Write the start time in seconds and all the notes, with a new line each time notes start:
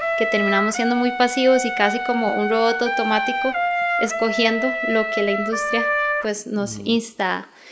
0.00 E5
0.73 F#5
2.85 G5
3.53 F5
4.09 E5
5.51 D5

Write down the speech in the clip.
que terminamos siendo muy pasivos y casi como un robot automático escogiendo lo que la industria pues nos insta